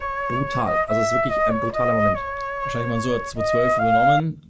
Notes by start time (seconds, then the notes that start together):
0.00 C#5
0.65 D#5
0.87 E5
1.29 D#5
1.50 C#5
1.72 D#5
2.14 C#5
3.36 D#5
3.79 F5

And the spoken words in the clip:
brutal. Also es ist wirklich ein brutaler Moment. Wahrscheinlich mal so hat 2012 übernommen.